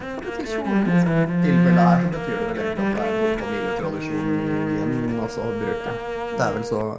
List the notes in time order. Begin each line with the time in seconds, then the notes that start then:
0.00 C4
0.23 A#3
0.44 A3
0.65 G3
0.85 F3
1.06 E3
1.27 F3
2.13 A#3
2.57 A3
2.76 G3
2.96 A3
3.39 A#3
3.82 D#3
5.10 A#3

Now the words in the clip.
Hva betyr kjolen, liksom? I tilfellet her så betyr det vel egentlig at det er en sånn familietradisjon igjen, altså bruken. Det er, vel så,